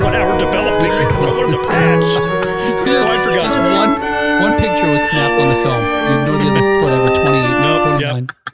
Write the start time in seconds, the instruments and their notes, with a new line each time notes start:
0.00 double bass B3, horn D#4, flute F#4, oboe B4
0.27 double bass A#3
0.56 double bass G#3, flute G#4
0.85 flute A#4
1.12 double bass D#3, horn F#4, flute B4
1.71 double bass E3, horn G#4, oboe C#5
2.27 double bass F#3, horn F#4, flute A#4
2.84 double bass B3, flute B4, oboe D5
3.41 double bass C#4, horn E4, flute A4, oboe E5
4.01 double bass D4, horn D4, oboe F#5
4.57 oboe A5
5.13 double bass A#3, horn F4, flute D5
5.69 horn D4, oboe G5
5.99 double bass A3
6.27 double bass G3, horn G4, oboe A#5
6.84 double bass C4, flute D#5, oboe A5
7.41 double bass D4, horn F4, flute D5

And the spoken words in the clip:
one hour developing because I wanted a patch. Just- I'd forgotten. Just one one picture was snapped on the film. You ignore the other whatever 28, Nope, 29.